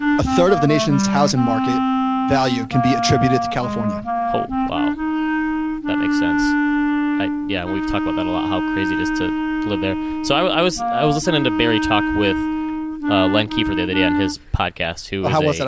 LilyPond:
\new Staff \with { instrumentName = "clarinet" } { \time 4/4 \tempo 4 = 134 d'8 c'8 ais8 a8 g4 c'4~ | c'2 ais2 | gis4 ais4 c'8 d'8 dis'4~ | dis'4 d'2.~ |
d'4 dis'2.~ | dis'1 | ais4 dis'2.~ | dis'4 d'4 dis'4 d'4 | }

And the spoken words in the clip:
a third of the nation's housing market value can be attributed to California. Oh wow, that makes sense. I yeah, we've talked about that a lot. How crazy it is to live there. So I, I was I was listening to Barry talk with uh, Len Kiefer the other day on his podcast. Who how was a, it?